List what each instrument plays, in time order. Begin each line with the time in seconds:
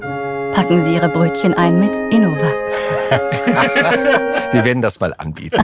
0.00 tuba C#3, trombone C#4, horn G#4, trumpet F5
0.80 tuba C#4
1.56 tuba C4, trombone D#4, trumpet D#5
2.34 tuba G#3, trombone G#4, horn C5
3.11 tuba C#4, horn C#5, trumpet F5
3.90 tuba C4, trombone A#4, trumpet G5
4.30 tuba A#3